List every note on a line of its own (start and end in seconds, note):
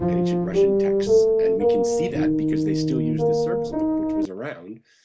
0.00 0.51 F3
0.53 1.06 G3
1.06 1.59 A3
1.59 2.12 A#3
2.14 3.18 D#3
3.18 3.71 A#3
3.72 4.25 D#4